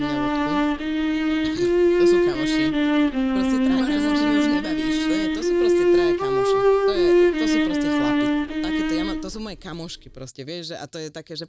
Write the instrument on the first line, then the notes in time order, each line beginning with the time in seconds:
viola
0.00 D4
0.79 D#4
1.56 F4
2.34 D#4
2.72 D4
3.12 C4
3.86 D4
4.62 D#4
5.41 F4
6.18 G4
6.94 F4
7.33 D#4
7.69 D4
8.49 D#4